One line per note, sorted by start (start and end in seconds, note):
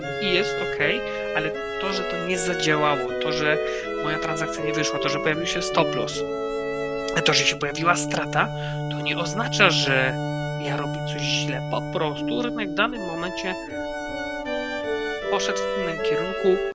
0.00 0.77 C#3
0.00 2.30 G#4
0.00 0.78 C#5
0.00 0.76 F5
0.78 1.53 G#3
0.78 1.53 C5
0.78 1.53 D#5
1.53 1.91 C#4
1.53 3.05 C#5
1.53 2.29 E5
1.91 2.29 B3
2.30 3.07 A#3
2.30 3.82 F#4
2.30 2.69 F#5
2.69 3.07 E5
3.07 3.46 B3
3.07 4.58 B4
3.07 3.82 D#5
3.46 3.82 A3
3.82 4.58 G#3
3.82 5.33 E4
3.82 4.56 E5
4.56 4.95 A3
4.56 14.43 A4
4.56 5.32 C#5
4.95 5.33 G3
5.32 5.71 F#3
5.32 6.08 F#4
5.32 6.08 D5
5.71 6.09 D3
6.08 7.59 A3
6.08 7.59 C#4
6.08 7.60 E5
7.59 12.15 D3
7.59 12.94 D4
7.59 12.94 F#5
12.17 12.92 D4
12.92 13.68 C#4
12.92 13.66 E4
12.92 13.69 A5
13.66 15.18 D4
13.66 14.08 D4
13.66 14.45 F#5
14.08 14.44 C#4
14.43 14.82 B3
14.43 15.95 D5
14.43 14.83 G5
14.83 15.21 A3
14.83 15.21 F#5
15.21 15.98 G3
15.21 15.96 B4
15.21 16.72 E5
15.96 16.72 A3
15.96 16.34 A4
15.96 16.72 C#5
16.37 16.72 G4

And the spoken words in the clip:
i jest ok, ale to, że to nie zadziałało, to, że moja transakcja nie wyszła, to, że pojawił się stop loss, to, że się pojawiła strata, to nie oznacza, że ja robię coś źle. Po prostu rynek w danym momencie poszedł w innym kierunku.